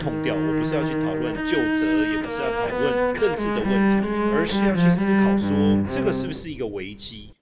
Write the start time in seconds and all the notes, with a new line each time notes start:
0.00 D#3
1.35 D#4
2.24 A#3
2.69 B3
3.17 A#3
3.37 G#3
3.64 G3
4.03 G#3
4.51 G3
4.74 F3
4.96 G3
5.40 G2
5.87 C3